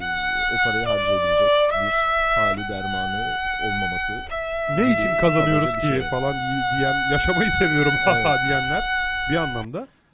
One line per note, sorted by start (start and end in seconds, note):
0.00 0.85 F#5
0.85 1.70 D5
1.70 2.56 E5
2.57 4.29 F#5
4.30 5.99 E5
5.99 9.63 F#5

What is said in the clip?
o parayı harcayabilecek bir hali dermanı olmaması. ne gibi için kazanıyoruz ki şey. falan di- diyen yaşamayı seviyorum Evet. diyenler bir anlamda